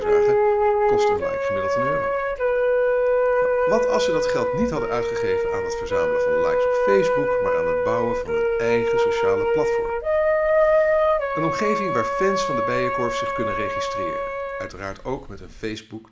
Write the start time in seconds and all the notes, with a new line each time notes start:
0.00 G#4
1.19 C#5
2.38 B4
4.72 A#4
5.89 B4
8.27 A#4
10.02 D#5
11.19 C#5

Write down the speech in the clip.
zagen, kost een like gemiddeld een euro. Nou, wat als ze dat geld niet hadden uitgegeven aan het verzamelen van likes op Facebook, maar aan het bouwen van een eigen sociale platform? Een omgeving waar fans van de Bijenkorf zich kunnen registreren, uiteraard ook met een Facebook,